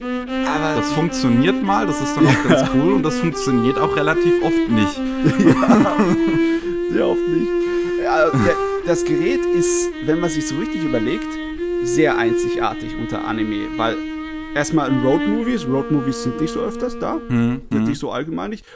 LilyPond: \new Staff \with { instrumentName = "viola" } { \time 4/4 \tempo 4 = 109 b8 c'8 d'4 c'4 d'4~ | d'8 c'4 b8 g'4. f'8 | e'8 d'8 c'4. d'8 e'4 | f'2. g'4 |
f'2 dis'2~ | dis'4 f'2 dis'4~ | dis'2. d'4 | ais1 | }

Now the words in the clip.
Aber das funktioniert mal, das ist dann auch ja. ganz cool und das funktioniert auch relativ oft nicht. Ja, sehr oft nicht. Ja, das Gerät ist, wenn man sich so richtig überlegt, sehr einzigartig unter Anime, weil erstmal in Road-Movies, Road-Movies sind nicht so öfters da, mhm. sind nicht so allgemein nicht.